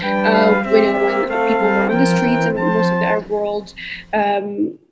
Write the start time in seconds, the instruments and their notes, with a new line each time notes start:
0.00 cello G3, horn D4, saxophone B4, trumpet G5
0.33 trumpet F5
0.62 horn C4, cello C4, saxophone G4, trumpet E5
0.96 cello A#3
1.27 cello A3, saxophone A4, trumpet F5
1.59 cello G3
1.89 cello F3, saxophone A#4, trumpet G5
2.23 cello E3
2.55 cello F3, saxophone C5, trumpet A5